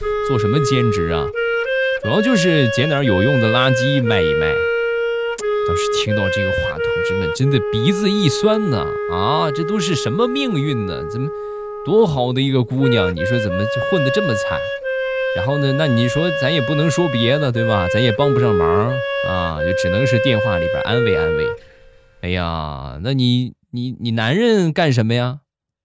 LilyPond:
\new Staff \with { instrumentName = "clarinet" } { \time 4/4 \tempo 4 = 89 gis'2 ais'8 c''8 cis''4~ | cis''8 c''4. ais'2 | gis'4 c''4 ais'4 gis'4~ | gis'1~ |
gis'2. ais'8 c''8 | cis''2 c''4 cis''4~ | cis''2 c''4 gis'4 | cis''4 c''2 ais'4 | }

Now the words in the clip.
做什么兼职啊？主要就是捡点有用的垃圾卖一卖。我当时听到这个话，同志们真的鼻子一酸呐！啊，这都是什么命运呢？怎么？多好的一个姑娘，你说怎么就混得这么惨？然后呢，那你说咱也不能说别的，对吧？咱也帮不上忙啊，就只能是电话里边安慰安慰。哎呀，那你你你男人干什么呀？